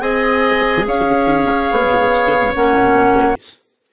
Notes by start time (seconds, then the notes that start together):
0.00 C4 G#4 D#5 G#5
0.87 C#4 C#5 F5
1.70 B3
2.54 A#3 C#4 F#5